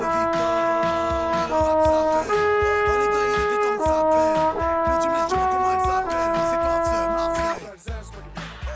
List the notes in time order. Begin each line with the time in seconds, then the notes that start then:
0.00 E4
1.49 D#4
2.29 G#4
3.79 D#4
4.56 E4
5.30 F#4
6.05 E4